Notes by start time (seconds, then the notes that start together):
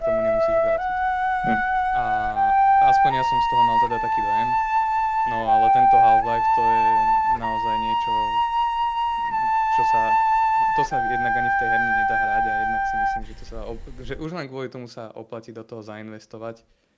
0.00 E5
0.78 F#5
2.34 G5
3.10 A#5
3.89 A5
5.45 G5
6.21 A5
7.41 A#5
9.31 A5
10.90 G5